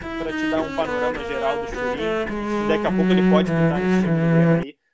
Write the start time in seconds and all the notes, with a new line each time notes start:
0.02 E4
0.29 D#4
0.60 C#4
0.85 B3
1.15 A#3
1.74 B3
1.97 A3
2.29 G#3
2.88 F#3
3.47 E3
3.74 F#3
4.05 E3